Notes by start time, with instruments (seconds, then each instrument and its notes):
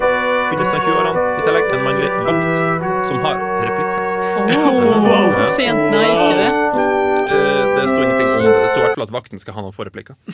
0.00 tuba B3, trombone F#4, horn B4, trumpet D5
0.56 tuba F#3, trumpet C#5
0.83 horn A#4
1.11 tuba B3, horn B4, trumpet D5
1.39 tuba A3
1.67 tuba G3, trombone G4
1.95 tuba F#3
2.24 tuba E3, trumpet E5
2.80 tuba F#3, trombone F#4, trumpet C#5
3.37 horn A#4
5.03 tuba B3, horn B4, trumpet D5
5.35 tuba C#4
5.58 trombone E4, horn A4, trumpet E5
6.15 trombone D4, tuba D4, trumpet F#5
6.72 tuba B3, horn G4, trumpet G5
7.29 tuba G3, trombone G4, horn B4
7.83 tuba C4, horn C5, trumpet E5
8.40 tuba A3, trombone A4, trumpet F#5